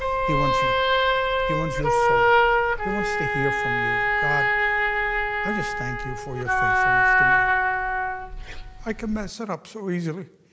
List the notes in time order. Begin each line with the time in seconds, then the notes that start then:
0.00 C5
1.83 A#4
2.78 G#4
6.45 F#4